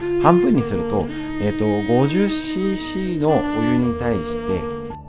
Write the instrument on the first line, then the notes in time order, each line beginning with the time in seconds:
viola
0.00 F4
0.55 A#3
1.08 D#4
3.28 D4
3.82 A#3